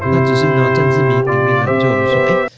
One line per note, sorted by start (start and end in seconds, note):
0.00 1.67 C3
0.00 1.24 E4
0.00 1.64 G4
0.00 1.23 C5
1.26 1.66 F4
1.26 1.66 D5
1.64 2.08 C4
1.64 2.48 G4
1.64 2.46 C5
1.64 2.48 E5
2.09 2.48 B3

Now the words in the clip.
那只是呢，政治名里面呢就有人说，哎